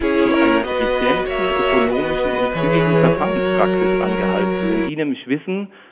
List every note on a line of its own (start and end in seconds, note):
0.00 0.62 C#4
0.00 0.61 E4
0.00 0.32 G#4
0.00 0.63 C#5
0.32 0.64 A#4
0.62 1.25 B3
0.62 2.53 F#4
0.62 1.25 B4
0.62 1.26 D#5
1.25 1.89 A#3
1.25 1.88 C#5
1.25 1.91 E5
1.89 2.52 B3
1.89 3.17 B4
1.89 2.55 D#5
2.54 3.16 E3
2.54 3.16 G#4
2.54 4.89 C#5
3.16 4.89 F#3
3.16 4.58 F#4
3.16 4.89 A#4
4.61 4.89 E4